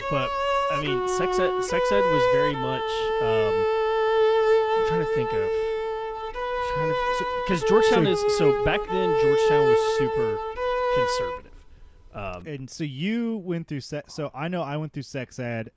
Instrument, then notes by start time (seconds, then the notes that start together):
violin
0.00 C#5
0.86 F#4
1.68 B4
2.53 A4
6.33 B4
7.59 A4
8.05 G#4
8.86 A4
10.55 B4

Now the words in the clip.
but I mean, sex ed, sex ed was very much. Um, I'm trying to think of, I'm trying to, So- because Georgetown so- is so back then. Georgetown was super conservative. Um, And so you went through se- so I know I went through sex ed